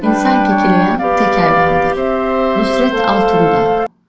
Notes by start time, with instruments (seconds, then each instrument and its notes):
0.00 bassoon G3, clarinet D4, oboe B4, flute G5
0.49 oboe C#5
0.98 bassoon B3, clarinet G4, oboe D5, flute F5
1.95 bassoon C4, oboe C5, flute E5
2.91 bassoon A3, clarinet A4, flute F5